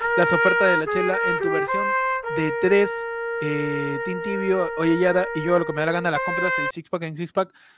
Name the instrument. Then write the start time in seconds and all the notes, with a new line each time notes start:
trumpet
0.00 A#4
0.86 G#4
1.12 A#4
1.40 G4
1.67 C5
2.23 A#4
6.15 C5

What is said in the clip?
las ofertas de la chela en tu versión de tres, eh, Tintibio, Oye Yara y yo lo que me da la gana las compras, el six pack en six pack,